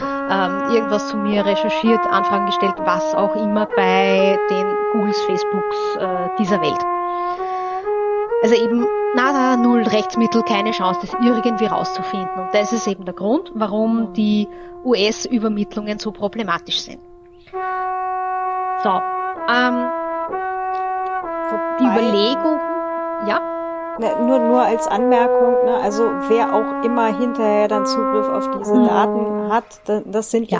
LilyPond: \new Staff \with { instrumentName = "trombone" } { \time 4/4 \tempo 4 = 65 cis'4. dis'8 f'4 dis'4 | ais'8 gis'2 fis'8 f'4 | fis'8 gis'8 ais'8 gis'8 fis'4 f'4 | fis'2 f'2~ |
f'2. fis'4~ | fis'4 e'4 fis'4 e'4~ | e'2 dis'4 b4 | cis'2 c'4 gis4 | }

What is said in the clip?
ähm, irgendwas zu mir recherchiert, Anfragen gestellt, was auch immer bei den Googles, Facebooks äh, dieser Welt. Also eben nada, null Rechtsmittel, keine Chance, das irgendwie rauszufinden. Und das ist eben der Grund, warum mhm. die US-Übermittlungen so problematisch sind. So, ähm, Wobei, die Überlegungen, ja. Ne, nur, nur als Anmerkung, ne, also wer auch immer hinterher dann Zugriff auf diese hm. Daten hat, das sind ja.